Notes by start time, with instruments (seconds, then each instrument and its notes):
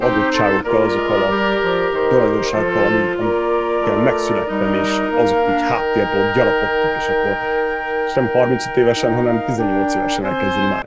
0.00 bassoon C4, clarinet D#4, oboe G4, flute C5
0.32 oboe A4
0.63 bassoon A#3, clarinet F4, oboe A#4, flute D5
0.96 bassoon G#3
1.28 bassoon G3, clarinet G4
1.62 bassoon F3
1.91 bassoon D#3, flute C5
2.52 bassoon F3, clarinet F4, oboe A4
3.19 bassoon A#3, oboe A#4, flute D5
3.80 bassoon A3
4.46 bassoon G3, clarinet D#4, flute D#5
5.09 bassoon A#3, flute F5
5.43 clarinet D4
5.74 bassoon D#3, clarinet D#4, flute G5
8.95 bassoon D#4
9.27 flute F5
9.56 bassoon D4, flute G5
10.20 bassoon C4, oboe C5, flute G#5